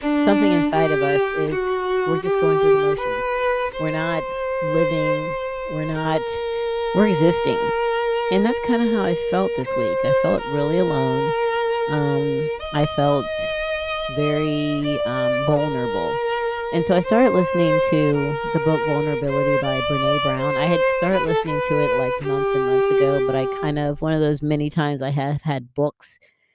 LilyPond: \new Staff \with { instrumentName = "violin" } { \time 4/4 \tempo 4 = 81 d'4 g'4 fis'4 g'4 | b'4 c''2. | ais'1~ | ais'4 c''4 ais'2~ |
ais'4 dis''2. | d''4 ais'2 c''4~ | c''8 ais'4. c''8 d''4 c''8~ | c''8 b'16 a'16 b'4 g'2 | }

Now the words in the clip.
something inside of us is we're just going through the motions. We're not living, we're not, we're existing. And that's kind of how I felt this week. I felt really alone. Um, I felt very um, vulnerable. And so I started listening to the book Vulnerability by Brene Brown. I had started listening to it like months and months ago, but I kind of, one of those many times I have had books,